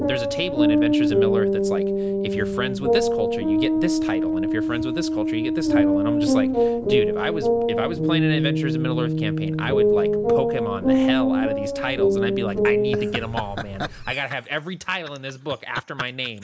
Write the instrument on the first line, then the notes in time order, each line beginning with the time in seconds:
tuba
0.00 C#4
0.55 D4
1.10 G3
2.84 A#3
3.40 D#4
5.69 D4
6.26 C4
6.54 A#3
6.85 G#3
7.41 A#3
7.95 D#3
9.69 G#3
10.23 A#3
10.83 C4
11.41 C#4
11.97 G3
12.55 G#3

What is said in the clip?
There's a table in Adventures in Middle Earth that's like if you're friends with this culture, you get this title, and if you're friends with this culture, you get this title. And I'm just like, dude, if I was if I was playing an Adventures in Middle Earth campaign, I would like Pokemon the hell out of these titles, and I'd be like, I need to get them all, man. I gotta have every title in this book after my name.